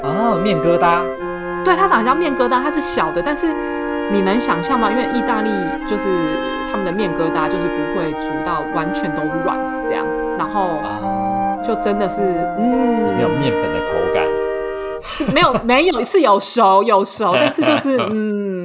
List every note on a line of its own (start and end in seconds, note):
0.00 1.15 C4
0.00 1.16 G4
0.00 3.47 C5
0.00 1.16 E5
1.16 2.35 F3
1.16 4.62 F4
1.16 4.62 G#5
2.35 3.49 F4
3.47 4.64 D4
3.47 5.78 A#4
4.62 5.80 C#4
4.62 6.95 D#4
4.62 5.77 G5
5.79 6.95 C4
5.79 6.95 C5
5.79 8.09 G#5
6.95 8.09 D4
6.95 8.10 F4
6.95 9.25 A#4
8.09 8.67 D#4
8.09 12.73 D#4
8.09 10.41 G5
8.69 9.27 D4
9.25 9.81 C4
9.25 12.70 C5
9.81 10.38 A#3
10.41 10.99 G#3
10.41 10.99 G#5
10.99 11.56 G3
10.99 11.56 G5
11.56 12.15 G#3
11.56 13.29 F5
12.15 12.69 F3
12.69 13.84 A#3
12.69 13.87 D4
12.69 15.00 A#4
13.29 15.02 D#5
13.87 15.02 D#3
13.87 15.02 G4